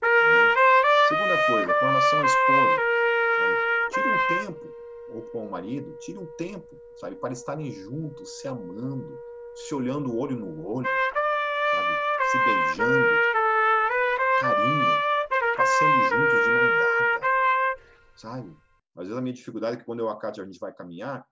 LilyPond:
\new Staff \with { instrumentName = "trumpet" } { \time 4/4 \tempo 4 = 108 ais'4 c''8 d''8 dis''4 d''4 | c''4 ais'2 c''4 | ais'1~ | ais'1~ |
ais'2.~ ais'8 c''8 | d''2 c''4 ais'4 | a'4 b'8 c''8 d''4. c''16 ais'16 | c''4 ais'2 c''4 | }